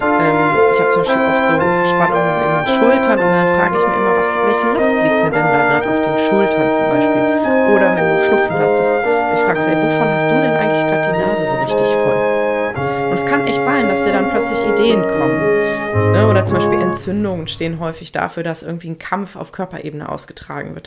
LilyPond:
<<
  \new Staff \with { instrumentName = "trumpet" } { \time 4/4 \tempo 4 = 113 f''2 g''4 a''4 | g''2 a''4 d''4~ | d''4 dis''4 f''4 g''4~ | g''2 gis''4 g''4 |
f''2 g''2~ | g''4 ais''4 gis''2 | f''1 | dis''2. cis''4 | }
  \new Staff \with { instrumentName = "horn" } { \time 4/4 a'8 ais'8 c''2. | d''4 c''2 ais'4~ | ais'4. a'8 ais'2~ | ais'2 c''4 g'4 |
c''4 ais'2.~ | ais'2 c''2 | gis'2. ais'4~ | ais'4 gis'4. fis'8 f'4 | }
  \new Staff \with { instrumentName = "trombone" } { \time 4/4 f'2 e'4 f'4~ | f'4 e'4 f'2~ | f'4 dis'4 d'4 dis'4~ | dis'1~ |
dis'4 d'4 dis'2~ | dis'1 | cis'1~ | cis'2 c'4 gis4 | }
  \new Staff \with { instrumentName = "tuba" } { \time 4/4 d'4 a4 c'4 f4 | ais4 c'4 f4 ais4~ | ais4 c'4 ais4 dis'4~ | dis'4 d'4 c'4 ais4 |
gis4 ais4 dis2~ | dis4 fis4 gis2 | cis2 cis'8 c'8 ais8 gis8 | fis8 dis8 gis4 gis,4 cis4 | }
>>